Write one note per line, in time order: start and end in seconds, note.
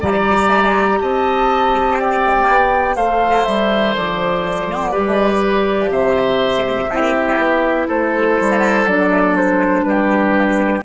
0.00 1.00 G3
0.00 2.97 G4
0.00 0.98 D5
0.00 1.00 A#5
1.00 2.48 C4
1.00 1.99 D#5
1.00 1.99 A5
1.99 2.96 D5
1.99 2.96 G5
2.48 2.95 B3
2.95 3.44 A3
2.95 4.92 A4
2.95 4.91 C5
2.95 3.44 F5
3.44 3.95 G3
3.44 3.93 E5
3.95 4.95 F3
3.95 5.91 D5
4.91 5.89 G3
4.91 6.88 G4
4.91 5.89 B4
5.89 6.87 C3
5.89 6.90 C5
5.89 7.87 E5
6.90 7.37 C4
6.90 8.87 E4
6.90 7.87 G4
7.37 7.86 B3
7.87 8.39 A3
7.87 9.84 A4
7.87 8.86 C5
8.39 8.85 G3
8.85 9.84 F#3
8.85 10.82 D4
8.85 9.35 D5
9.35 9.83 C5
9.83 10.82 G3
9.83 10.82 G4
9.83 10.81 B4